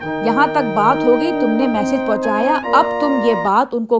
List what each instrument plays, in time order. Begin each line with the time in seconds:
0.00 tuba D#3, trombone D#4, horn A#4, trumpet G5
0.89 tuba D#4
1.31 tuba D4
1.74 tuba C4, horn C5
2.21 trumpet G#5
2.62 tuba A#3, trombone F4, horn D5, trumpet A#5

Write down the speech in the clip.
یہاں تک بات ہو گئی، تم نے میسج پہنچایا، اب تم یہ بات ان کو